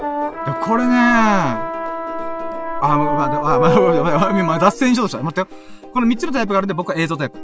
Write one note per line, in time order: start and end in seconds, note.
0.00 0.32 D4
0.32 2.85 E4
2.87 3.45 D4
3.45 4.08 B3
4.13 4.76 E4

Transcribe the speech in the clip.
で、これねあ、まあ、まあ、まあ、まあ、脱線しようとした。待ってよ。この3つのタイプがあるんで、僕は映像タイプ。